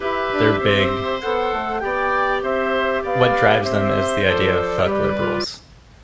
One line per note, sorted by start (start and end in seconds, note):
0.00 0.27 E4
0.00 1.21 G4
0.00 0.60 B4
0.00 1.20 E5
0.32 0.60 D4
0.60 1.21 C4
0.60 1.81 C5
1.20 1.52 B3
1.20 1.80 A4
1.20 1.79 F#5
1.52 1.82 A3
1.79 2.42 B3
1.79 4.23 G4
1.79 2.43 D5
1.79 2.40 G5
2.42 3.03 C4
2.42 3.02 C5
2.42 3.03 E5
3.02 3.62 B3
3.02 3.63 D5
3.02 3.63 F5
3.62 4.23 C4
3.62 4.84 C5
3.62 4.23 E5
4.26 4.85 F3
4.26 4.83 A4
4.26 5.44 D5
4.83 5.44 G3
4.83 5.14 G4
4.83 5.44 B4
5.18 5.44 F4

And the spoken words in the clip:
they're big. What drives them is the idea of fuck liberals,